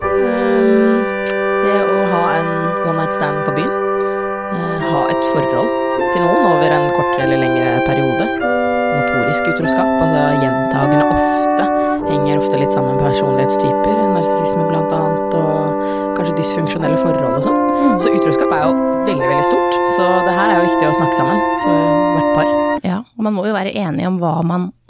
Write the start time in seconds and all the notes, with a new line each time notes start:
0.00 G3 G4 B4 D5
4.78 E4 C5 A#5
5.99 F4 A5
7.18 E4 G4 G5
8.39 B3 D5 F5
9.60 C4 E5 A5
10.79 D4 F#4 D5
11.41 G5
11.99 G3 D4 B4
16.80 C4 E4 C5
17.41 D4 F4
17.98 E4 G4
18.58 C4 E4
19.19 F4 A5
20.40 E4
21.58 D4 D5 A#5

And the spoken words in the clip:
Um, det å ha en one night stand på byen. Eh, ha et forhold til noen over en kortere eller lengre periode. Notorisk utroskap, altså gjentagende ofte, henger ofte litt sammen med personlighetstyper, narsissisme blant annet, og kanskje dysfunksjonelle forhold og sånn. Så utroskap er jo veldig, veldig stort, så det her er jo viktig å snakke sammen for hvert par. Ja, og man må jo være enige om hva man